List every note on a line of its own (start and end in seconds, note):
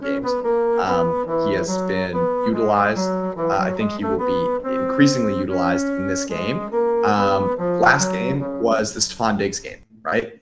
0.00 0.21 C#4
0.23 0.43 B3
0.43 0.84 A#3
0.85 1.25 B3
1.25 1.66 E3
1.66 2.08 F#3
2.12 2.52 B3
2.52 2.94 G#3
2.95 3.35 F#3
3.35 3.56 E3
3.58 3.78 F#3
3.78 3.99 G#3
4.02 4.17 A3
4.17 4.59 B3
4.63 5.47 C4
5.47 6.29 C#4
6.29 6.71 G#3
6.71 7.13 A#3
7.15 7.57 B3
7.58 7.98 F3
7.98 8.37 F#3
8.37 8.79 C#3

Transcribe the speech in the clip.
games. Um, he has been utilized. Uh, I think he will be increasingly utilized in this game. Um, last game was the Stefon Diggs game, right?